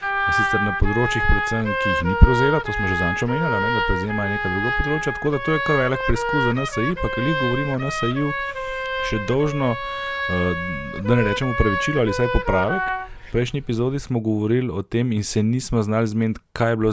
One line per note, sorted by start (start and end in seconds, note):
0.01 0.82 G4
0.83 1.64 G#4
1.64 2.04 C5
2.04 2.64 A#4
2.64 3.25 G#4
3.27 4.07 A#4
4.07 5.30 G#4
5.31 5.92 C#5
5.92 6.12 C5
6.14 6.54 A#4
6.55 6.71 D#5
6.71 6.92 C#5
6.95 7.77 C5
7.78 8.14 D#5
8.14 8.54 C#5
8.54 9.36 C5
9.38 11.01 C#5
11.04 11.40 B4
11.40 12.01 C#5
12.05 12.45 B4
12.45 12.65 A#4
12.67 13.08 F#4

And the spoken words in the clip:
sicer na področjih, predvsem, ki jih ni prevzela, to smo že zanč omenjali, da prevzema neka druga področja. Tako da to je kar velik preizkus za NSAI, pa kar jih govorimo o NSAI-ju, še dolžno, da ne rečemo upravičilo ali vsaj popravek. V prejšnji epizodi smo govorili o tem in se nismo znali zmeniti, kaj je bilo